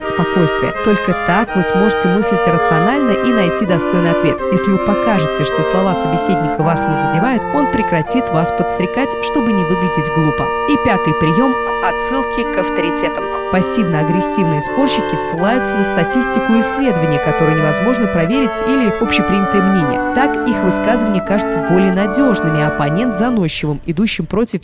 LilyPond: <<
  \new Staff \with { instrumentName = "flute" } { \time 4/4 \tempo 4 = 82 dis''4. f''8 g''4 f''4 | dis''4 d''4 c''8 d''8 dis''4 | f''4 g''4 a''4 f''4 | ais''1~ |
ais''2. a''4~ | a''4 g''2 fis''4 | e''2 fis''2 | e''2 d''2 | }
  \new Staff \with { instrumentName = "oboe" } { \time 4/4 ais'4 c''8 d''8 dis''4 d''4 | c''4 b'4 c''2~ | c''4 ais'4 a'4 d''4~ | d''1~ |
d''1 | c''4 b'4 c''4 d''4~ | d''4 cis''4 d''4~ d''16 fis'8. | b'4 a'8 g'8 fis'2 | }
  \new Staff \with { instrumentName = "clarinet" } { \time 4/4 g'4 gis'4 ais'4. gis'8 | g'4 f'4 g'8 f'8 g'4 | c'8 d'8 e'4 f'2~ | f'1~ |
f'4 d'4 g'2 | fis'4 g'4. a'8 b'4~ | b'4 a'2 d'4~ | d'4 cis'4 a2 | }
  \new Staff \with { instrumentName = "bassoon" } { \time 4/4 dis'4 gis4 dis4 ais4 | c'4 d'4 c'4. ais8 | a4 g4 f4 ais4~ | ais1~ |
ais2~ ais8 c'8 d'4 | d4 g4 c'4 b8 a8 | g4 a4 d'8 cis'8 b8 a8 | g4 a4 d2 | }
>>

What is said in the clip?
спокойствие. Только так вы сможете мыслить рационально и найти достойный ответ. Если вы покажете, что слова собеседника вас не задевают, он прекратит вас подстрекать, чтобы не выглядеть глупо. И пятый прием– отсылки к авторитетам. Пассивно-агрессивные спорщики ссылаются на статистику исследований, которые невозможно проверить или общепринятое мнение. Так их высказывания кажутся более надежными, а оппонент заносчивым, идущим против